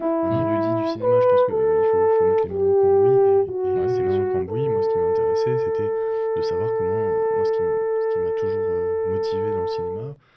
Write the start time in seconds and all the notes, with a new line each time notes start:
0.00 E4
1.00 B4
1.49 A4
2.49 G4
3.47 F#4
4.47 A4